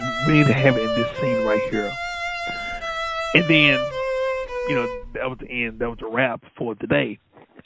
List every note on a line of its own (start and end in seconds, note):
0.00 0.56 E5
0.57 1.12 D5
1.14 1.70 C5
1.72 2.80 F5
2.80 3.36 E5
3.36 3.90 D5
3.90 4.46 C5
4.48 5.03 B4